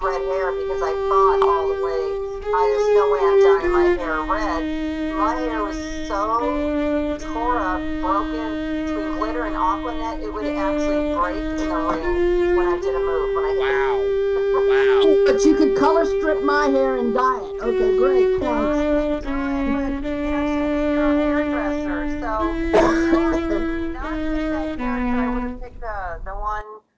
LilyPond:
\new Staff \with { instrumentName = "viola" } { \time 4/4 \tempo 4 = 75 g'2. gis'4 | g'8 f'8 dis'2. | d'4 dis'2.~ | dis'4 d'4 dis'4 f'4 |
g'1~ | g'2 fis'4 d'4 | cis'4 d'2. | e'2 dis'4 b4 | }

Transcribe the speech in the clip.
red hair because I fought all the way. I, there's no way I'm dyeing my hair red. My hair was so tore up, broken between glitter and Aqua Net, it would actually break in the ring when I did a move. When I hit Wow, wow. But you could color strip my hair and dye it. Okay, great. Thanks. I could do it, but you know, to be your own hairdresser. So no, I did not pick that character. I would have picked the the one